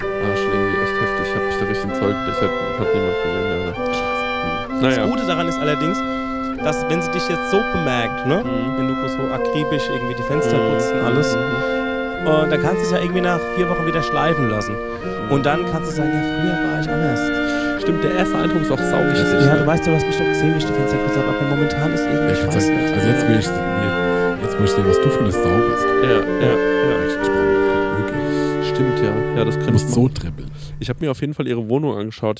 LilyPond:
<<
  \new Staff \with { instrumentName = "oboe" } { \time 4/4 \tempo 4 = 64 d''2 e''4 f''4 | g''4 e''2 g''4~ | g''4 e''4 c''4 f''4~ | f''4. dis''8 d''2 |
dis''4 fis''4 f''4 dis''4 | f''4 g''4 f''2 | g''4 f''4 dis''4 d''4 | c''4 ais'4 a'2 | }
  \new Staff \with { instrumentName = "viola" } { \time 4/4 b'2 c''2 | d''4 c''2 d''4~ | d''4 c''2.~ | c''4 a'4 ais'2~ |
ais'1 | gis'4 g'4 c''4 ais'4~ | ais'4. a'8 g'4 f'8 g'8 | a'4 g'4 fis'2 | }
  \new Staff \with { instrumentName = "cello" } { \time 4/4 g'2. a'4 | g'1~ | g'2. c'4~ | c'4 f'2. |
ais4 dis'4 d'4 dis'4 | d'4 dis'2 d'4 | dis'8 d'8 c'4 ais8 c'8 d'4~ | d'1 | }
  \new Staff \with { instrumentName = "tuba" } { \time 4/4 g2 c'8 b8 a4 | b4 c'2 b4~ | b4 c'4 ais4 a4~ | a4 f4 ais2 |
fis8 f8 dis4 ais4 g4 | f4 dis4 gis4 ais4 | dis4 f4 g8 a8 ais4 | fis4 g4 d2 | }
>>